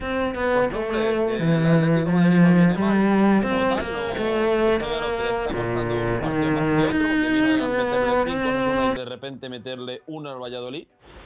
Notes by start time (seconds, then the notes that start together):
0.00 C4
0.34 B3
0.73 A3
1.39 E3
2.06 F3
2.75 G3
3.42 C4
3.80 A#3
4.17 A3
4.80 A#3
5.52 A#2
6.21 D#3
6.91 D#4
7.59 B3
8.27 C4